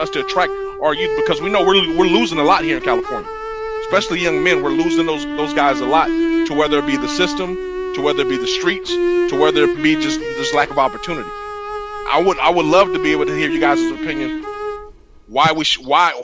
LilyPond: \new Staff \with { instrumentName = "viola" } { \time 4/4 \tempo 4 = 129 g'2 a'4 g'4 | e'4 d'8 e'8 fis'8 gis'8 a'4~ | a'4 fis'4 e'4 d'4~ | d'4 e'4 d'2 |
fis'2. f'4 | fis'8 f'8 dis'4 ais'4 gis'4~ | gis'2. fis'4~ | fis'4 e'4 dis'4 gis'4 | }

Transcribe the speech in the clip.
us to attract our youth, because we know we're we're losing a lot here in California, especially young men. We're losing those those guys a lot to whether it be the system, to whether it be the streets, to whether it be just this lack of opportunity. I would I would love to be able to hear you guys' opinion. Why we sh- why